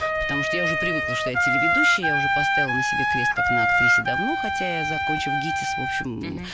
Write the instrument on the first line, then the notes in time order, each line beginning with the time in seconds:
trumpet
0.00 D#5
1.33 F5
2.02 G5
2.67 G#5
3.36 F5
4.04 G5